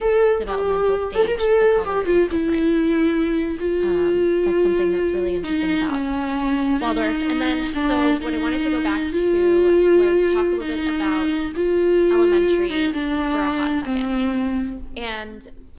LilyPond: \new Staff \with { instrumentName = "viola" } { \time 4/4 \tempo 4 = 130 a'4 g'4. a'16 ais'16 a'4 | g'8 f'8 e'2~ e'8. f'16~ | f'2.~ f'8. dis'16~ | dis'8. cis'2 dis'4~ dis'16~ |
dis'8. d'4 dis'2 f'16~ | f'2. dis'4~ | dis'4 f'2~ f'8 dis'8 | d'2 c'2 | }